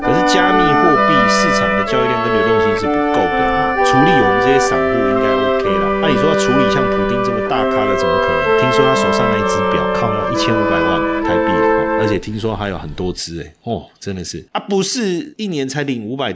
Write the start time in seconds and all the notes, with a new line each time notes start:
0.00 B3 D4 D5 F#5
0.47 A3
0.93 G3 B4 E5
1.86 A3 A4 C#5
2.80 D4 D5 F#5
3.30 C4
3.74 B3 G4 G5
4.21 F#5
4.69 C4 E5
5.15 C5
5.62 G3 B4 D5
7.50 C4 C5 E5
7.97 B3
8.43 A3 A4
8.93 G3
9.38 F#3 D5
10.30 G#3 E4 B4
11.22 A3 A4 C5